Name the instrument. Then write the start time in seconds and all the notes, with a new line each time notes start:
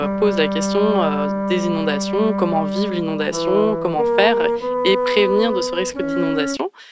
bassoon
0.00 G3
3.30 E3
3.95 A#3
4.59 B3
5.94 C#4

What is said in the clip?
pose la question des inondations, comment vivre l'inondation, comment faire et prévenir de ce risque d'inondation.